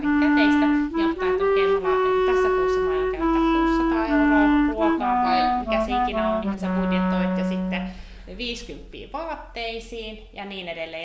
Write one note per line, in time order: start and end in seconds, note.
0.00 0.90 D4
0.90 1.13 E4
1.16 1.37 F#4
1.37 1.81 G4
1.81 3.16 F#4
3.17 4.06 E4
4.06 4.73 D4
4.77 4.97 E4
4.97 5.64 B3
5.64 5.87 A3
5.87 6.10 B3
6.10 6.42 A3
6.42 6.53 G3
6.58 7.94 F#3